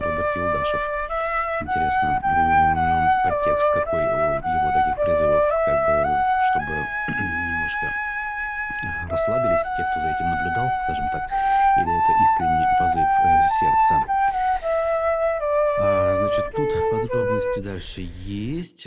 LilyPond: \new Staff \with { instrumentName = "flute" } { \time 4/4 \tempo 4 = 109 d''2 e''4 fis''4 | g''4 fis''4 d''4 e''4 | fis''4 d''4 e''4 fis''4 | gis''1~ |
gis''8 e''4 fis''2~ fis''8~ | fis''8 g''4 a''4 fis''4 g''8~ | g''8 a''4 g''8 fis''8 e''4. | d''2 a'4 b'4 | }